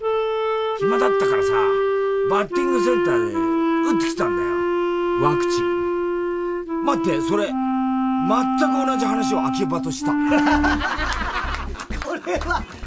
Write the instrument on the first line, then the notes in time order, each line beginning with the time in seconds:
clarinet
0.00 A4
0.79 G4
2.50 F4
3.30 E4
4.15 F4
6.65 E4
7.45 C4
9.98 D4